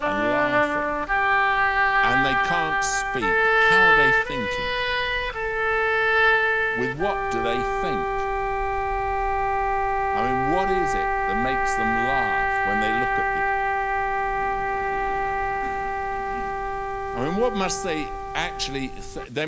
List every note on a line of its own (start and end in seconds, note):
0.00 1.07 D4
1.07 3.20 G4
3.20 4.25 A4
4.25 5.32 B4
5.34 6.94 A4
6.98 19.26 G4